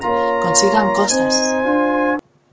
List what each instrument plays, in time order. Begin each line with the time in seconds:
0.00 tuba A#3, trombone F4, horn C#5, trumpet A#5
1.09 tuba C4, trombone D#4, horn C5, trumpet G#5
1.63 tuba D4, trombone F4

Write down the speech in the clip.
consigan cosas.